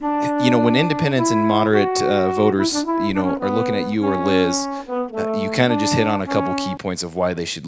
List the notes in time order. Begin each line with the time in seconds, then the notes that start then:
0.01 D4
1.15 E4
1.70 F#4
2.56 E4
2.72 D4
2.84 E4
3.13 D4
3.23 C#4
3.39 B3
3.98 C#4
4.86 B3
5.10 A3
5.65 D4
6.22 C#4